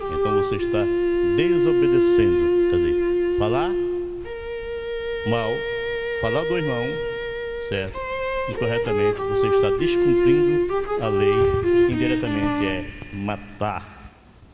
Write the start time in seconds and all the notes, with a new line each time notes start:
0.00 G4
0.58 F4
4.24 A#4
7.93 C5
8.56 A#4
8.86 G#4
9.17 G4
9.78 F4
10.69 G4
10.86 G#4
11.03 G4
11.63 F4
11.92 D#4
12.24 D4